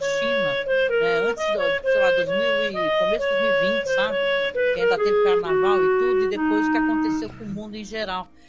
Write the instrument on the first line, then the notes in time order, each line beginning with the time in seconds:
clarinet
0.00 C#5
0.66 C5
0.89 A#4
1.36 D#5
1.57 C#5
1.83 C5
2.26 C#5
2.73 D#5
3.18 C#5
3.86 C5
4.08 C#5
4.54 B4
4.78 A#4
4.96 G#4
5.44 F#4
6.33 D#4